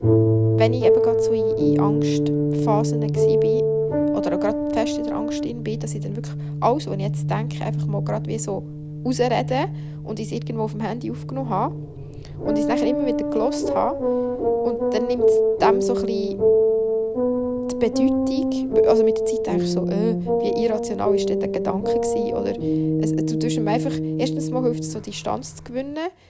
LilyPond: \new Staff \with { instrumentName = "tuba" } { \time 4/4 \tempo 4 = 77 a,4 a4 d2 | a4 d'2 d4~ | d1~ | d1 |
d'4. cis'8 b8 ais8 b8 a8 | g4 a4 b4 c'4 | a4 f4 ais4 g4 | ais4 dis2. | }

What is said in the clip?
wenn ich eben gerade so in, in Angstphasen war, oder auch gerade fest in der Angst bin, dass ich dann wirklich alles, was ich jetzt denke, einfach mal gerade wie so rausreden und es irgendwo auf dem Handy aufgenommen habe und es nachher immer wieder gelost habe. Und dann nimmt es dem so ein bisschen die Bedeutung, also mit der Zeit denke so, äh, wie irrational war der Gedanke gewesen, oder es, du tust ihm einfach, erstens mal hilft es so Distanz zu gewinnen,